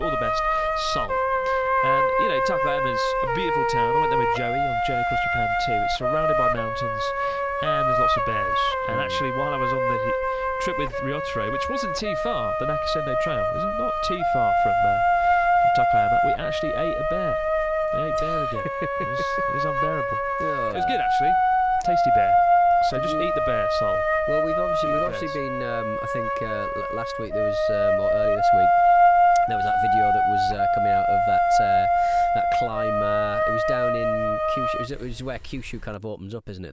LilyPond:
\new Staff \with { instrumentName = "flute" } { \time 4/4 \tempo 4 = 55 dis''4 c''2 ais'4 | f''4. dis''8 cis''4 dis''8 cis''8 | c''2 cis''4 dis''4~ | dis''4 f''2 dis''4~ |
dis''4 cis''2 fis''4 | f''4 dis''2 cis''4~ | cis''4 dis''4 f''4 fis''4 | f''2 dis''2 | }